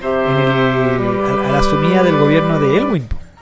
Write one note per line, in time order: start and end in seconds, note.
0.00 0.97 C3
0.00 2.94 G4
0.00 0.99 C5
0.00 1.01 E5
0.97 2.94 G3
0.97 2.94 B4
0.97 2.94 D5